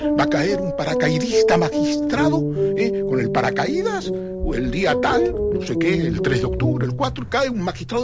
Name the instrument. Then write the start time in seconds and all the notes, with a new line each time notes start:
tuba
0.00 D4
0.48 C#4
0.89 B3
1.30 A3
1.71 D4
2.15 D3
2.54 G3
4.03 F#3
4.87 B3
5.10 A#3
5.32 G#3
5.52 F#3
5.72 E3
6.16 F#3
6.59 B2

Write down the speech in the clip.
va a caer un paracaidista magistrado ¿eh? con el paracaídas, el día tal, no sé qué, el 3 de octubre, el 4, cae un magistrado